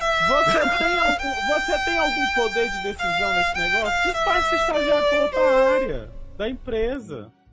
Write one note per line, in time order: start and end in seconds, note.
0.00 0.59 E5
0.61 1.18 F5
1.18 2.95 G5
2.98 3.54 F5
3.54 3.83 G5
3.85 4.13 F5
4.13 4.72 E5
4.73 5.32 D5
5.32 5.90 C5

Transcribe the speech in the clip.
Você tem, algum, você tem algum poder de decisão nesse negócio? Despacha esse estagiário pra outra área da empresa.